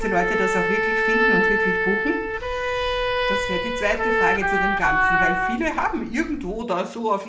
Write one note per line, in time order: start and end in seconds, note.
0.00 2.40 A4
2.41 3.97 B4
3.97 4.38 A4
4.41 4.81 G4
4.81 5.61 F#4